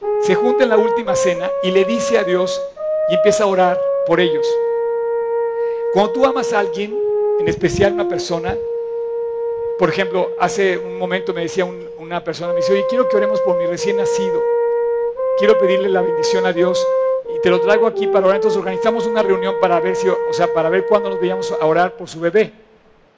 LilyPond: \new Staff \with { instrumentName = "horn" } { \time 4/4 \tempo 4 = 87 gis'4 ais'8 c''8 cis''2 | dis''4 cis''4 ais'2~ | ais'2 gis'4 f'4 | ais'1~ |
ais'2 c''2 | ais'2 c''4 ais'4 | c''4 ais'4 g'8 a'8 ais'4~ | ais'1 | }